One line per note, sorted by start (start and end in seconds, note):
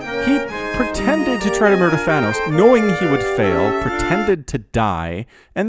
0.00 0.48 A#3
0.00 0.50 C#4
0.00 0.51 A#4
0.00 0.45 G5
0.47 0.94 G#3
0.47 1.15 D#4
0.47 0.96 C5
0.47 0.93 G#5
0.94 1.17 G3
0.94 1.39 D#5
0.94 1.62 A#5
1.15 1.40 G#3
1.15 1.38 F4
1.39 1.63 A#3
1.39 1.84 G4
1.39 1.62 D5
1.63 1.86 C4
1.63 1.86 D#5
1.63 2.08 G#5
1.86 2.09 D4
1.86 2.05 F4
1.86 2.31 A#4
2.05 2.52 D#4
2.05 2.27 G4
2.05 2.51 G5
2.31 2.52 A4
2.31 2.49 C5
2.49 2.97 A#3
2.49 2.74 A#4
2.49 3.40 D5
2.49 3.41 F5
2.75 2.98 G#4
2.97 3.42 B3
2.97 3.84 G4
3.42 3.89 C#4
3.42 4.32 A4
3.42 3.87 E5
3.84 4.33 D4
3.84 4.30 F4
3.84 4.32 F5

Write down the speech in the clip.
He pretended to try to murder Thanos, knowing he would fail, pretended to die, and